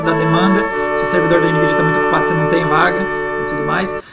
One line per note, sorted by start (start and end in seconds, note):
0.00 0.67 A3
0.00 0.68 E4
0.00 4.00 A4
0.00 0.69 C#5
0.69 4.00 D3
0.69 4.00 F#4
0.69 4.00 D5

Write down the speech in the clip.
da demanda. Se o servidor da NVIDIA está muito ocupado, você não tem vaga e tudo mais.